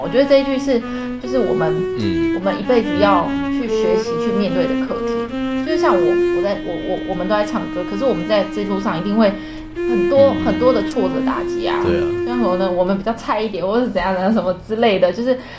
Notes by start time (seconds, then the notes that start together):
0.02 C#4
0.80 B3
1.23 F#4
2.01 E4
2.42 D4
2.63 C#4
2.83 D4
3.22 C#4
3.67 A3
4.04 A#3
4.46 C4
4.88 A#3
5.29 C4
5.66 F4
6.48 D#4
9.76 F4
10.15 D#4
10.92 C4
11.35 F4